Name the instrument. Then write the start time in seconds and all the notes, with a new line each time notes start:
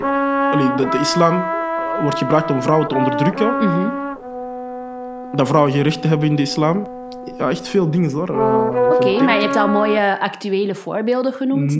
trombone
0.01 C#4
0.82 E4
2.92 D4
3.34 C#4
4.16 B3
8.32 A3
8.72 B3
9.17 C#4